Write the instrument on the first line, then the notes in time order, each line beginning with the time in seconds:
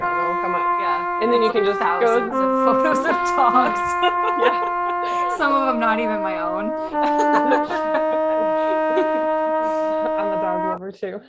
trombone
0.00 F4
1.54 G4
2.30 C4
3.09 F4
5.39 D#4
6.91 D4
7.70 D#4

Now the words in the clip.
them; it'll come up. Yeah, and then you can just thousands go... of photos of dogs. yeah, some of them not even my own. I'm a dog lover too.